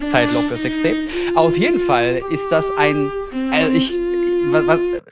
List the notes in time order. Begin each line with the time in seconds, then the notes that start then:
0.00 D4
0.54 D#4
1.12 F4
2.19 G4
3.32 C4
3.89 F4